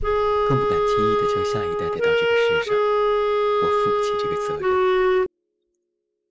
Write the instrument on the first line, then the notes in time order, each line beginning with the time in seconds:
clarinet
0.02 G#4
1.98 A#4
2.66 G#4
4.59 F#4